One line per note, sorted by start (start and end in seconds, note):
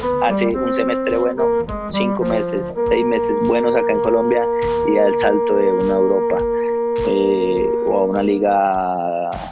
0.00 0.28 B3
0.28 0.52 G3
0.52 1.36 C4
1.36 1.63 A#3
1.67 1.92 G#3
1.92 2.18 G3
2.18 2.73 F3
2.74 8.58 A#3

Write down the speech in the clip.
hace un semestre bueno, cinco meses, seis meses buenos acá en Colombia y al salto de una Europa. Eh, o a una liga,